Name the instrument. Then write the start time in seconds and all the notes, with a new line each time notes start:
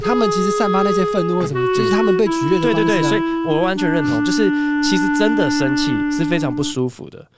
clarinet
0.01 G#4
1.52 F#4
2.23 E4
3.74 D4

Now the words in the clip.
他们其实散发那些愤怒或什么，就是他们被取悦的方式。对对对，所以我完全认同，就是其实真的生气是非常不舒服的。